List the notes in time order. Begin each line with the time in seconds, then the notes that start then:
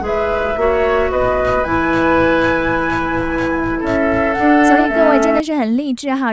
0.00 G#3 G#4 B4 E5
0.56 A#3 F#4 C#5
1.11 B3 B4 D#5
1.64 E3 E4 G#5
3.79 C#4 A4 E5
4.33 D4 F#5
4.88 A3 C#4 E5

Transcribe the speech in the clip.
所以各位真的是很励志哈！